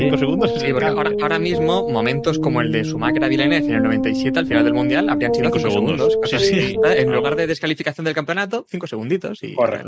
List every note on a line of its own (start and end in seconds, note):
0.00 0.38 C4
0.38 0.75 A#3
0.75 1.50 G#3
1.51 2.26 A#3
2.26 3.01 D#3
3.02 3.37 D#4
3.37 3.73 D4
3.73 4.48 C4
4.50 5.24 D4
5.24 5.98 A#3
5.98 6.36 A3
6.37 6.74 G3
6.74 7.49 A3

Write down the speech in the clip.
5 segundos es Sí, el cáncer. ahora, ahora mismo momentos como el de Schumacher a Villeneuve en el 97 al final del Mundial habrían sido Cinco 5 segundos. En Vamos. lugar de descalificación del campeonato, 5 segunditos y Correcto.